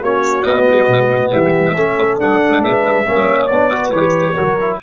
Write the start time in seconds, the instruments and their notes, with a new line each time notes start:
0.00 tuba A#3, trombone C#4, horn F#4, trumpet C#5
0.43 trombone B3, tuba B3, trumpet D#5
0.87 tuba B2
1.30 tuba E3, horn G4, trumpet E5
1.75 tuba A3, trombone C#4, horn A4
2.18 tuba D4, trombone D4, trumpet F#5
2.61 tuba G#3, horn B4, trumpet E5
3.05 tuba A#3, trombone C#4, horn C#5
3.46 tuba B3, trombone D4, trumpet D5
3.71 trombone F#4, horn B4
3.90 tuba E3, trombone G4, trumpet C#5
4.34 tuba F#3, trombone F#4, horn A#4
4.60 trombone E4